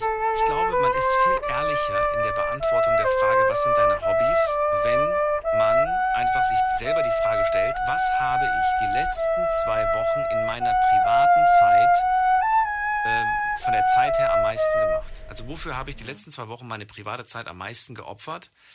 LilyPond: \new Staff \with { instrumentName = "flute" } { \time 4/4 \tempo 4 = 128 a'4. b'8 c''4 d''4~ | d''4. e''4 c''4 d''8~ | d''8 e''4 d''2 e''8~ | e''8 fis''2 e''4.~ |
e''8 fis''2. e''8~ | e''2~ e''8 fis''4 f''8~ | f''4. fis''4 a''8 gis''4~ | gis''4 fis''4 e''4 dis''4 | }